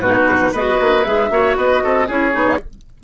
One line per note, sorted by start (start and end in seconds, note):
0.00 0.52 B2
0.00 0.55 D#4
0.00 0.52 F#4
0.00 0.52 B4
0.52 0.78 B3
0.52 1.04 F#4
0.52 1.29 B4
0.52 1.04 D#5
0.80 1.05 A#3
1.04 1.30 G#3
1.04 1.30 G#4
1.04 1.56 E5
1.30 1.55 A#3
1.30 2.08 F#4
1.30 1.57 C#5
1.56 1.82 B3
1.56 1.83 B4
1.56 2.08 D#5
1.83 2.08 C4
1.83 2.07 A4
2.07 2.34 C#4
2.07 2.31 E4
2.07 2.58 G#4
2.07 2.58 C#5
2.31 2.58 B3
2.31 2.57 D#4